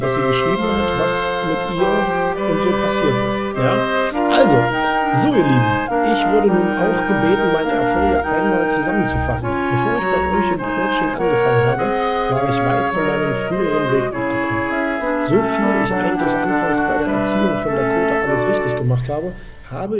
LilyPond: <<
  \new Staff \with { instrumentName = "flute" } { \time 4/4 \tempo 4 = 102 e''4 f''2 g''4 | d''2 dis''4 f''4 | g''4 gis''4 f''4 g''4~ | g''4 f''4 g''2 |
gis''4 ais''4 gis''4 fis''4~ | fis''4 f''4 dis''2 | cis''4 e''2 fis''4~ | fis''4 e''2 d''4 | }
  \new Staff \with { instrumentName = "oboe" } { \time 4/4 c''1 | b'2 c''4 ais'4~ | ais'4 c''4 ais'2~ | ais'1 |
cis''2 c''4 cis''4 | dis''4 cis''2 c''4 | gis'2 a'4. g'8 | a'8 fis'8 b'4 a'2 | }
  \new Staff \with { instrumentName = "clarinet" } { \time 4/4 g'4 a'2 g'4~ | g'2. f'4 | dis'8 d'8 dis'4 d'4 dis'4~ | dis'4 d'4 dis'2 |
f'4 fis'8 f'8 dis'4 ais'4 | gis'2 ais'4 gis'8 fis'8 | e'4. d'8 cis'4 d'4~ | d'2 cis'4 fis'4 | }
  \new Staff \with { instrumentName = "bassoon" } { \time 4/4 c'4 f2 e8 f8 | g2 c'4 d'4 | dis'4 gis4 ais8 gis8 g8 f8 | g8 dis8 ais4 dis4 dis'4 |
cis'4 fis4 gis4 ais4 | c'4 cis'4 fis4 gis4 | cis4 cis'8 b8 a8 g8 fis8 e8 | d4 g4 a4 d4 | }
>>